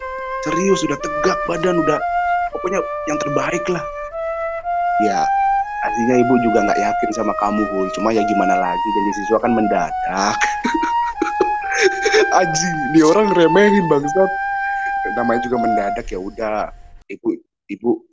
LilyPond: \new Staff \with { instrumentName = "flute" } { \time 4/4 \tempo 4 = 120 c''2 d''4 dis''4 | f''4 d''2.~ | d''16 e''4 f''4 g''4 gis''8.~ | gis''16 f''2 dis''4.~ dis''16~ |
dis''16 f''4 ais''4 gis''8 fis''8 f''8 fis''16~ | fis''16 gis''4 ais''4 gis''4 g''8.~ | g''2 a''2 | g''2. f''4 | }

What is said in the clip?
serius, udah tegak badan, udah pokoknya yang terbaik lah. Ya aslinya ibu juga nggak yakin sama kamu Hul. Cuma ya gimana lagi, janji siswa kan mendadak. Anjing, dia orang remehin bangsat. Namanya juga mendadak ya udah, ibu ibu